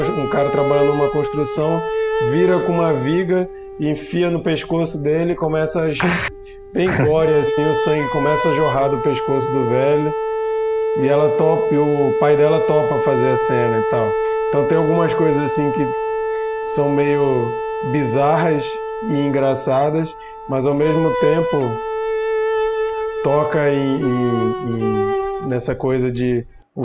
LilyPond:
\new Staff \with { instrumentName = "violin" } { \time 4/4 \tempo 4 = 75 gis'2 a'2 | g'1~ | g'4 a'4 b'4 a'4~ | a'1~ |
a'1~ | a'1~ | a'2 b'4 a'4~ | a'2 fis'4 g'4 | }